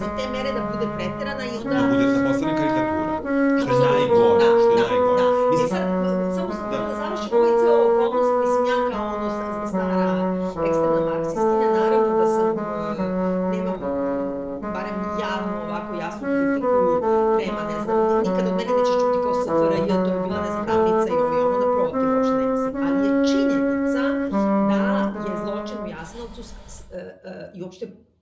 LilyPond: \new Staff \with { instrumentName = "bassoon" } { \time 4/4 \tempo 4 = 74 gis2 cis'4 dis'4 | cis'8 b8 ais4 b4 fis4 | gis4 ais4 b4 gis4 | fis4 e4 a4. gis8 |
fis4 cis4 gis2 | cis'8 b8 a8 gis8 a8 fis8 b4 | e8 fis8 gis8 a8 b4 c'4 | cis'2 g4 gis4 | }